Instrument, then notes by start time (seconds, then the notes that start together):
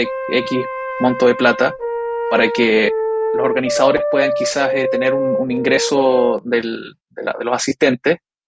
horn
0.02 C5
1.79 A#4
2.71 A4
3.64 D5
4.57 C5
5.48 A#4
5.93 C5